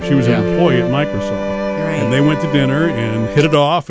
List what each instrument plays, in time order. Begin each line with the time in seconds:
0.00 cello F3, viola F4, violin A4 D5
0.88 cello G3, viola D4, violin B4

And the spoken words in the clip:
She was an employee at Microsoft, Right. and they went to dinner and hit it off.